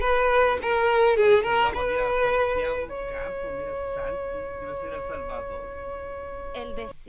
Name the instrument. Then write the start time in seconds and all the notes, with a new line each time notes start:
violin
0.00 B4
0.62 A#4
1.16 G#4
1.43 A#4
1.74 B4
2.88 C#5